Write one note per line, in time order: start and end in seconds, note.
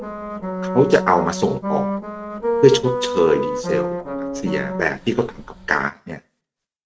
0.00 0.40 G#3
0.41 1.61 F#3
1.61 2.00 G3
2.00 2.41 G#3
2.41 2.81 A#3
2.82 3.62 B3
3.63 4.03 F3
4.04 4.44 C#3
4.44 4.85 F#3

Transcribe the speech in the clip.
เขาจะเอามาส่งออกเพื่อชดเชยดีเซลรัสเซียแบบที่เขาทำกับก๊าซเนี่ย